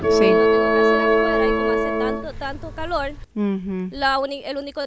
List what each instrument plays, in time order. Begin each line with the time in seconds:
0.00 tuba A3, saxophone A3, horn E4, oboe C#5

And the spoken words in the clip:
Y lo tengo que hacer afuera y como hace tanto, tanto calor, la el único